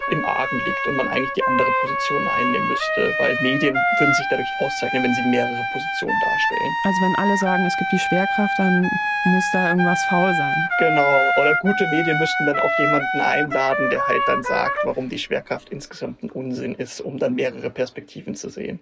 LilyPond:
\new Staff \with { instrumentName = "trumpet" } { \time 4/4 \tempo 4 = 129 cis''2. c''4 | cis''2 dis''2 | f''4 g''2.~ | g''4 a''4 ais''2 |
g''2. gis''4~ | gis''4 g''2 f''4~ | f''4 fis''2 e''4 | fis''4 e''8 d''8 cis''4 b'8 cis''16 d''16 | }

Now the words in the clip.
im Argen liegt und man eigentlich die andere Position einnehmen müsste, weil Medien würden sich dadurch auszeichnen, wenn sie mehrere Positionen darstellen. Also wenn alle sagen, es gibt die Schwerkraft, dann muss da irgendwas faul sein. Genau. Oder gute Medien müssten dann auch jemanden einladen, der halt dann sagt, warum die Schwerkraft insgesamt ein Unsinn ist, um dann mehrere Perspektiven zu sehen.